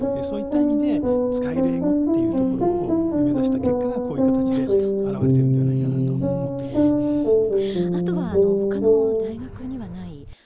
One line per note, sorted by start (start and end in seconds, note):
0.00 0.50 C#4
0.50 1.02 D4
1.03 1.54 B3
1.55 1.81 C4
1.81 2.06 D4
2.06 2.32 E4
2.33 2.58 C4
2.61 2.86 F4
2.88 3.11 E4
3.11 3.34 D4
3.34 3.59 C4
3.63 4.14 B3
4.17 4.67 C4
4.67 5.19 G3
5.20 6.20 C3
6.20 6.72 C#4
6.74 7.24 D4
7.24 7.50 A3
7.50 7.74 G3
7.74 8.26 F3
8.33 8.81 G3
8.81 9.33 A3